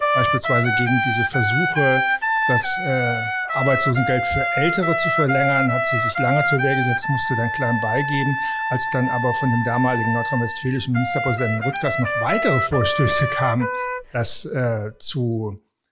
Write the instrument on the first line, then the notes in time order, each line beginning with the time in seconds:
trumpet
0.00 D5
0.43 E5
0.64 F#5
0.86 G5
1.32 F#5
1.74 G5
2.21 A5
2.63 F#5
3.48 E5
3.94 F5
4.81 E5
5.28 F5
5.68 E5
6.14 F5
6.58 G5
7.01 A5
10.94 F5
11.37 E5
11.61 F5
11.73 G5
11.83 E5
12.04 D5
12.27 E5
12.72 D5
13.60 B4